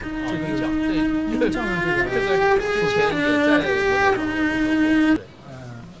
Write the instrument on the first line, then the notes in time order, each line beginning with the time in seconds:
cello
0.02 D#4
1.54 F4
2.07 G4
2.59 G#4
3.11 D4
3.63 G4
4.15 D#4